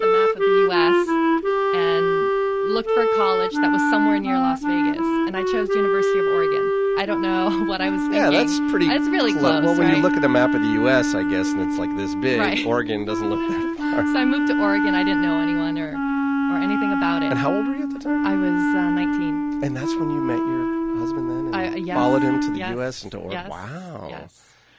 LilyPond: \new Staff \with { instrumentName = "clarinet" } { \time 4/4 \tempo 4 = 85 a'8 g'8 f'8 e'8 g'2 | a'4 d'4 c'8 d'8 e'8 fis'8 | g'2 e'4 d'4~ | d'1~ |
d'2~ d'8 e'4 d'8~ | d'2~ d'8 cis'4.~ | cis'4. d'2~ d'8 | e'2. d'4 | }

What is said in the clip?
the map of the U.S. and looked for a college that was somewhere near Las Vegas, and I chose University of Oregon. I don't know what I was thinking. yeah, that's pretty. It's really clo- close. Well, when you look at the map of the U.S., I guess, and it's like this big, Right. Oregon doesn't look that far. so I moved to Oregon. I didn't know anyone or or anything about it. And how old were you at the time? I was uh, 19. and that's when you met your husband then, and I, yes, followed him to the yes, U.S. and to Oregon. yes, Wow, Yes.